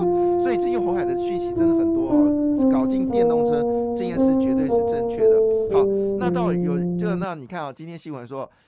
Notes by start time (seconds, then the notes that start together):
0.00 F4
1.55 E4
2.09 D4
2.57 C4
3.09 A#3
4.16 C4
4.68 A#3
5.17 A3
5.69 G3
6.20 F3